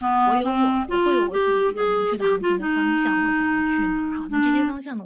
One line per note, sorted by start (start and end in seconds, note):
0.01 0.43 B3
0.43 0.86 C4
0.88 1.30 F4
1.30 1.73 G4
1.73 2.17 G#4
2.18 2.40 G4
2.40 2.59 F4
2.59 4.29 D#4
4.29 4.72 D4